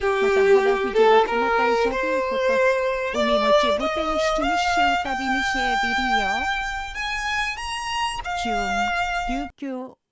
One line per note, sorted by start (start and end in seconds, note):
0.00 0.93 G4
0.93 1.25 A4
1.27 1.90 A#4
1.91 3.14 C5
3.14 3.77 D5
3.80 4.42 D#5
4.42 5.04 F5
5.04 6.94 G5
6.94 7.56 G#5
7.56 8.19 A#5
8.24 9.50 F5